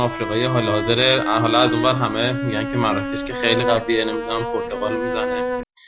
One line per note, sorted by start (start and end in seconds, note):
0.00 0.94 E4
0.96 1.90 D#4
1.90 3.30 C#4
3.30 3.77 B3
3.78 4.70 A#3
4.70 5.63 B3